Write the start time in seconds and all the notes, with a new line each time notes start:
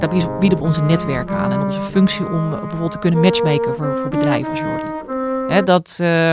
0.00 G#2
0.62 G#3
1.26 G3
1.93 G#3
3.13 A#3
3.80 C4
4.10 D4
4.41 D#4
5.07 C4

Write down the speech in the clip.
Daar bieden we onze netwerk aan en onze functie om eh, bijvoorbeeld te kunnen matchmaken voor, voor bedrijven als Jordi. Hè, dat, uh,